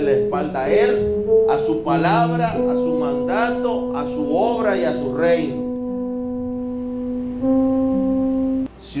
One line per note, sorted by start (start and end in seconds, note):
0.00 0.31 G#3
0.31 0.63 F#3
0.65 1.26 G#3
1.26 1.85 A3
1.85 2.48 E3
2.55 7.40 B3
7.40 8.66 C4